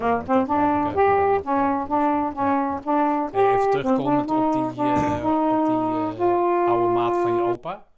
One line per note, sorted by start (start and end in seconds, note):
0.00 0.23 A#3
0.26 0.47 C4
0.47 0.93 D4
0.93 1.40 G4
1.42 1.87 C#4
1.87 2.33 D4
2.33 2.80 C#4
2.83 3.30 D4
3.32 3.79 G4
3.80 4.02 C4
4.02 4.25 D4
4.25 4.72 D#4
4.74 5.20 D4
5.20 6.14 D#4
6.14 7.55 F4